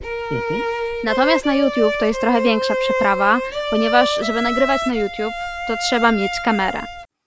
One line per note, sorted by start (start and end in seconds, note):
0.02 1.06 A#4
1.06 1.41 C5
1.43 2.11 D5
2.11 3.51 C5
3.51 4.21 D5
4.21 4.92 E5
4.93 7.05 F5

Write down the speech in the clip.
Mhm. Natomiast na YouTube to jest trochę większa przeprawa, ponieważ żeby nagrywać na YouTube, to trzeba mieć kamerę.